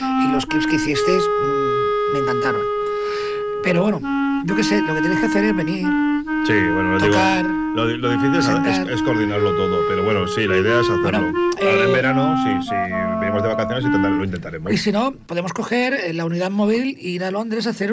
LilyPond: \new Staff \with { instrumentName = "clarinet" } { \time 4/4 \tempo 4 = 135 c'4 dis'4 gis'2~ | gis'1~ | gis'4 cis'4 dis'2~ | dis'4 d'4 dis'2~ |
dis'2 cis'2 | dis'4 gis'2~ gis'8 fis'8 | f'4 dis'8 f'8 g'4 c'4~ | c'8 ais8 a2 d'4 | }